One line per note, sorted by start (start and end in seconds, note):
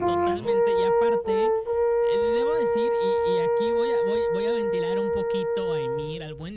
0.00 0.42 F4
0.44 1.25 A#4
1.25 1.66 A4
1.66 6.48 A#4